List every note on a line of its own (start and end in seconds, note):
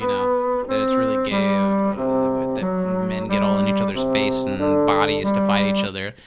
0.00 0.63 B3
0.68 1.30 C4
1.30 1.95 G3
1.95 2.60 C3
2.60 3.25 F#3
3.28 3.92 G3
3.92 4.57 C3
4.57 5.22 D3
5.22 5.87 G3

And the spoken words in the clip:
you know, that it's really gay of uh, that men get all in each other's face and bodies to fight each other,